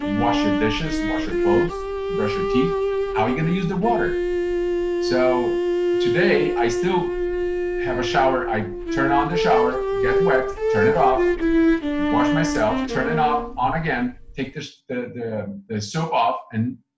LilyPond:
\new Staff \with { instrumentName = "viola" } { \time 4/4 \tempo 4 = 142 d'2 dis'4 f'4 | g'1~ | g'4 f'2.~ | f'1~ |
f'1~ | f'4 e'4 a'4 g'4~ | g'4 a'4 g'8 f'8 e'4 | d'2 c'8 ais4. | }